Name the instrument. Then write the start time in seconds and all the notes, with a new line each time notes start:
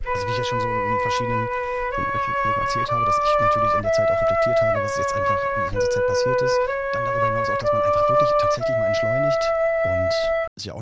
flute
0.05 B4
1.91 C#5
2.87 D5
3.83 E5
4.74 C#5
5.74 B4
6.67 C#5
7.62 D5
8.59 E5